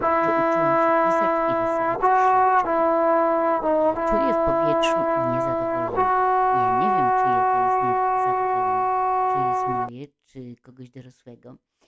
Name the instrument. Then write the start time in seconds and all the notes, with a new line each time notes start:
trombone
0.01 E4
2.01 F#4
2.64 E4
3.61 D#4
3.94 E4
5.95 F#4